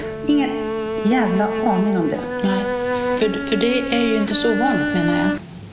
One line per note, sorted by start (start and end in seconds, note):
0.00 2.14 A3
2.14 3.21 B3
3.21 4.28 C#4
4.30 5.37 D4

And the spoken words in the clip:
ingen jävla aning om det. Nej, för, för det är ju inte så ovanligt menar jag.